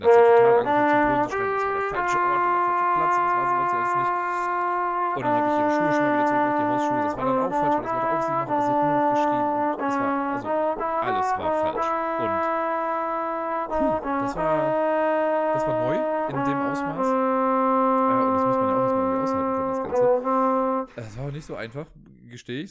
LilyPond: \new Staff \with { instrumentName = "trombone" } { \time 4/4 \tempo 4 = 92 ais4 d'4 g'4 f'4~ | f'1 | d'2. c'8 d'8 | e'4 d'2 cis'4 |
dis'8 e'8 fis'8 dis'8 e'2~ | e'4 dis'8 cis'8 dis'2~ | dis'4 cis'4 c'2~ | c'2~ c'8 b8 c'4 | }